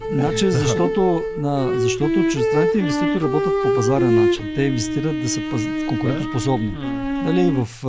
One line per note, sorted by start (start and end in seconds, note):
0.01 1.57 A4
1.57 1.97 F#4
2.01 2.36 E4
2.36 2.76 A4
2.79 3.19 D4
3.20 3.96 G4
3.96 4.36 F4
4.38 6.78 D#4
6.81 7.61 C#4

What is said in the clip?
Значи, защото, на, защото чуждестранните инвеститори работят по пазарен начин. Те инвестират да са паз... конкурентоспособни. М. Дали в